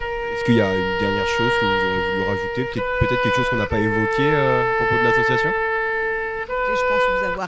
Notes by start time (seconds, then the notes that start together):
0.00 A#4
2.77 B4
3.69 A4
6.48 B4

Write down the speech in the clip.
Est-ce qu'il y a une dernière chose que vous aurez voulu rajouter? Peut-être quelque chose qu'on n'a pas évoqué à propos de l'association? Je pense vous avoir